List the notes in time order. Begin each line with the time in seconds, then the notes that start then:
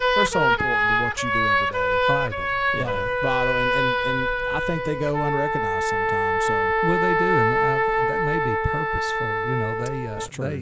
0.00 B4
0.31 A#4
0.57 G#4
1.16 C#5
1.72 B4
2.30 C#5
2.86 B4
5.13 A4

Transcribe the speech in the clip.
They're so important to what you do every day. Vital, Yeah, vital. vital, and and and I think they go unrecognized sometimes. So Well, they do, and I, that may be purposeful. You know, they uh, That's true.